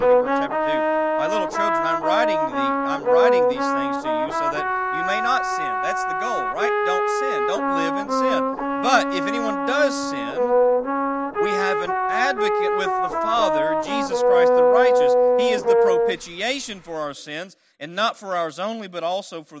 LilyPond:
\new Staff \with { instrumentName = "trombone" } { \time 4/4 \tempo 4 = 119 b8 cis'8 dis'2 e'4 | dis'4 cis'4 b4 cis'4 | dis'8 e'8 fis'2.~ | fis'4 gis'2 cis'4 |
c'4 cis'2.~ | cis'8 b4 cis'4 gis'4 fis'8~ | fis'8 gis'4 fis'8 e'8 dis'4 cis'8 | b2. ais4 | }